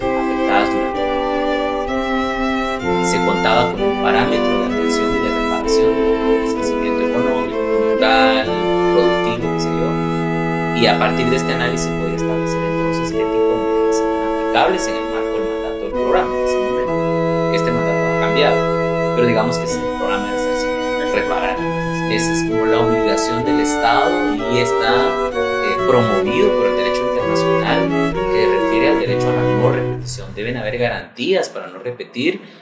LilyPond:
<<
  \new Staff \with { instrumentName = "violin" } { \time 4/4 \tempo 4 = 64 c''4 d''4 e''4 f''4 | d''4 e''4 a'4 b'4 | c''4 d''4 e''2~ | e''4 b'4 cis''2~ |
cis''4 dis''4 e''2~ | e''4 fis''2 gis''4 | e''4 fis''4 e''4 fis''8 e''8 | d''4 cis''8 d''16 e''16 cis''4 b'4 | }
  \new Staff \with { instrumentName = "saxophone" } { \time 4/4 g'2. a'4 | g'8 f'8 e'2.~ | e'4 a'4 gis'2~ | gis'2 a'2~ |
a'4 b'2.~ | b'1 | a'4. gis'8 ais'8 b'8 cis''4 | b'4. ais'16 gis'16 ais'4 fis'4 | }
  \new Staff \with { instrumentName = "viola" } { \time 4/4 e'4 d'4 c'2 | b2 c'4 b4 | a8 c'8 f'4 b2~ | b4 e'2.~ |
e'4 fis'4 gis'2~ | gis'4 dis'2 e'4~ | e'4 d'4 g'4 fis'4~ | fis'4 g'8 cis'8 fis'8 e'8 dis'4 | }
  \new Staff \with { instrumentName = "tuba" } { \time 4/4 c'4 b4 c'4 f4 | g4 gis4 a4 gis4 | a4 f4 e2~ | e2 a2~ |
a4 b4 e2~ | e4 b2 e4 | a4 d'4 cis'8 b8 ais8 fis8 | b4 e4 fis4 b,4 | }
>>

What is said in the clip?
afectadas durante el conflicto armado se contaba con un parámetro de atención y de reparación, digamos, de resarcimiento económico, cultural, productivo, qué sé yo, y a partir de este análisis se podía establecer entonces qué tipo de medidas eran aplicables en el marco del mandato del programa en ese momento. Este mandato ha cambiado, pero digamos que es el programa de resarcimiento, Es reparar. programa de resarcimiento. Esa es como la obligación del Estado y está eh, promovido por el derecho internacional que refiere al derecho a la no repetición. Deben haber garantías para no repetir